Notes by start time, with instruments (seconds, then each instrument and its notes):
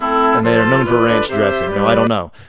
0.00 bassoon A3, clarinet C4, oboe E4, flute A4
0.41 bassoon F3, clarinet F4, oboe A4, flute C5
0.83 bassoon E3, oboe B4, flute D5
1.06 bassoon D3
1.26 bassoon C3, clarinet G4, oboe C5, flute E5
1.65 bassoon G3, oboe B4
1.72 flute D5